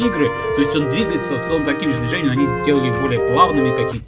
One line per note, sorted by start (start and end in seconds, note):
0.00 0.40 A#3
0.00 0.77 F4
0.00 2.34 A#4
0.00 0.78 D5
0.40 0.80 A3
0.78 1.19 G3
0.78 2.35 G4
0.78 2.35 D#5
1.19 1.55 F3
1.55 2.34 D#3
2.35 3.14 F3
2.35 3.14 F4
2.35 3.14 G#4
2.35 2.75 C5
2.75 3.14 D5
3.14 3.54 G3
3.14 3.53 A#3
3.14 3.92 G4
3.14 3.92 D#5
3.55 3.92 A3
3.55 3.92 C4